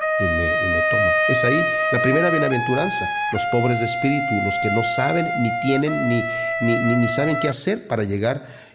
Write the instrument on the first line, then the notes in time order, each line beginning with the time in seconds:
trumpet
0.00 D#5
2.50 G#5
3.34 F5
5.86 E5